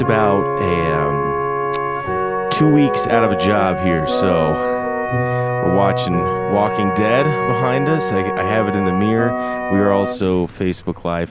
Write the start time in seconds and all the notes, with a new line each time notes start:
0.00 C#3 F4 G#4 C#5
2.06 F#3 F#4 A#4
2.54 G#3 B4
3.06 A#3 C#5
3.54 F#3
4.06 B3 D#5
4.57 B4
4.82 A#4
5.08 B2 B4
6.10 F#3 A#4 C#5
9.17 B3 B4 D#5